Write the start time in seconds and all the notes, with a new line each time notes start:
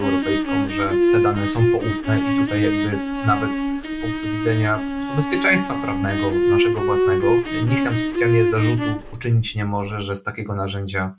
0.00 C#4
0.22 D#4
0.45 C#4
0.68 D#4
0.89 F4
1.35 D#4
1.57 F4
1.80 D#4
2.03 C#4
2.47 D#4
2.90 C#4
3.83 D#4
4.73 C#4
6.09 D#4
6.30 F4
6.77 F#4
7.21 F4
7.45 D#4
7.67 C#4
7.90 D#4
8.14 F4
8.55 D#4
8.77 D4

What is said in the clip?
Europejską, że te dane są poufne i tutaj jakby nawet z punktu widzenia po prostu bezpieczeństwa prawnego naszego własnego, nikt nam specjalnie zarzutu uczynić nie może, że z takiego narzędzia,